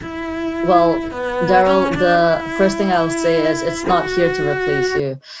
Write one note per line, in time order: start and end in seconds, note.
0.02 1.11 E4
1.11 1.66 B3
1.66 1.94 C#4
1.94 2.18 D4
2.18 3.85 E4
3.90 5.00 F#4